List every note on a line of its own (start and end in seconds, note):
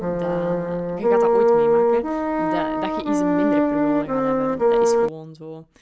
0.00 1.01 F3
1.01 2.02 A#3
2.02 3.04 D#4
3.04 4.05 D4
4.07 4.58 C4
4.58 5.08 A#3